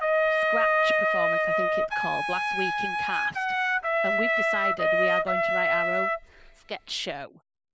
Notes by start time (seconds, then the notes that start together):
0.00 D#5
1.89 G#5
3.34 F#5
3.83 E5
4.78 D#5
5.26 E5